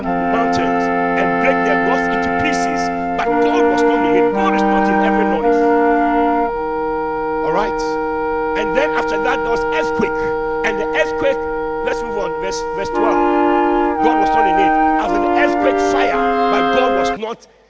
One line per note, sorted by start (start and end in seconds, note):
0.00 3.23 F3
0.00 3.21 C4
0.00 3.25 A4
0.00 4.31 F5
3.23 4.30 A#3
3.23 4.34 D4
3.23 16.10 A#4
4.30 5.37 G3
4.30 5.40 D#4
4.30 5.39 G5
5.40 6.47 A#3
5.40 6.47 D4
5.40 6.47 F5
6.47 12.90 D#3
6.47 12.90 D#4
6.47 12.90 G5
12.91 13.97 D4
12.91 13.95 F4
12.91 13.96 G#5
13.95 15.02 D#4
13.95 15.04 D#4
13.95 15.02 G5
15.02 16.10 D4
15.02 15.58 F4
15.02 17.16 F5
15.58 16.08 G4
16.08 17.17 C4
16.08 17.15 G#4
16.08 17.17 C5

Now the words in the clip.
mountains, and break their rocks into pieces. But God was not in it. God is not in every noise. All right. And then after that, there was earthquake. And the earthquake, let's move on, verse, verse 12. God was not in it. After the earthquake, fire, but God was not